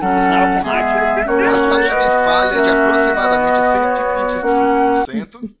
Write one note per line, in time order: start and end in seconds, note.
0.00 0.64 F#3
0.00 0.62 C#4
0.00 0.62 A4
0.00 0.63 F#5
0.62 1.27 G#3
0.62 1.24 B3
0.62 1.25 G#4
0.62 1.27 E5
1.24 1.90 A#3
1.24 1.87 C#4
1.24 5.04 F#4
1.24 1.88 C#5
1.88 2.52 B3
1.88 2.51 B3
1.88 2.52 D#5
2.51 3.15 A#3
2.51 3.14 C#4
2.51 3.14 E5
3.14 4.42 B3
3.14 3.77 D#5
3.20 4.42 B3
3.81 4.42 C#5
4.42 5.05 A#3
4.42 5.05 C#4
4.42 5.05 F#5